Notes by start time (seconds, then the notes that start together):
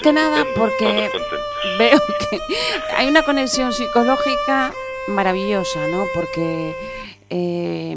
0.00 C5
1.17 D5
2.37 D#5
3.53 D5
4.72 C5